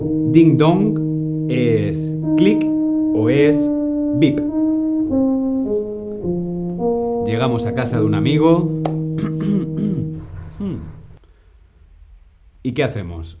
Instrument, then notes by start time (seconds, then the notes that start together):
tuba
0.00 D#3
2.22 D#4
3.37 D4
4.48 D#4
5.09 C4
5.64 G#3
6.23 F3
6.78 A#3
7.89 D#3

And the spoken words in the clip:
ding dong? ¿Es clic? ¿O es bip? Llegamos a casa de un amigo. ¿Y qué hacemos?